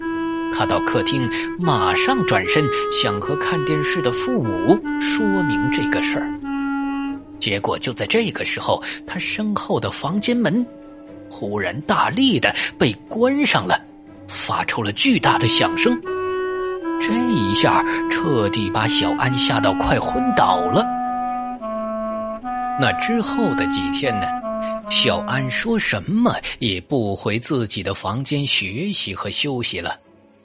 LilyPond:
\new Staff \with { instrumentName = "clarinet" } { \time 4/4 \tempo 4 = 75 e'2 fis'4 gis'4 | fis'4. e'8 d'2 | cis'4 d'2.~ | d'1~ |
d'2. e'4 | fis'4 e'2~ e'8 d'8 | cis'4 b2 a4 | b4 cis'4 b8 a8 gis4 | }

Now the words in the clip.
他到客厅，马上转身想和看电视的父母说明这个事儿。结果就在这个时候，他身后的房间门忽然大力的被关上了，发出了巨大的响声。这一下彻底把小安吓到快昏倒了。那之后的几天呢，小安说什么也不回自己的房间学习和休息了。